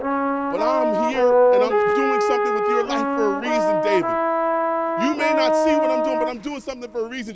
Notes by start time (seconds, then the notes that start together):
0.00 C#4
0.56 D#4
1.15 B3
1.69 G#4
2.86 C#4
3.45 D#4
4.02 E4
5.18 D#4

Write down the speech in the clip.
But I'm here and I'm doing something with your life for a reason, David. You may not see what I'm doing, but I'm doing something for a reason.